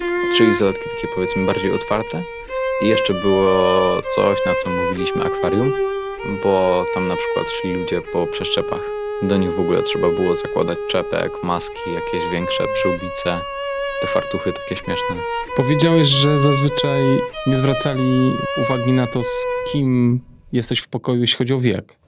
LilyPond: \new Staff \with { instrumentName = "violin" } { \time 4/4 \tempo 4 = 97 f'4 ais'2. | c''4 d''4. c''4 b'8 | g'2 ais'2~ | ais'4 gis'2.~ |
gis'2. ais'4 | c''4 cis''2. | b'8 ais'8 b'4 cis''4 b'4 | dis''4 cis''2 b'4 | }